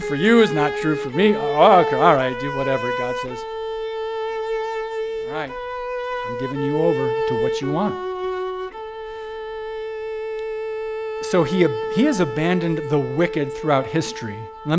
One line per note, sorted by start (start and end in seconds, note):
0.00 1.09 G#4
1.12 2.18 A4
2.18 3.27 B4
3.28 5.46 A4
5.47 6.54 B4
6.54 7.62 A4
7.62 8.71 F#4
8.72 14.72 A4